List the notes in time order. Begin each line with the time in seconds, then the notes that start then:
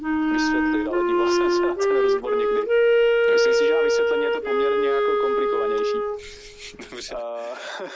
0.00 D#4
0.89 F4
1.75 G4
2.23 G#4
2.66 A#4
4.42 G#4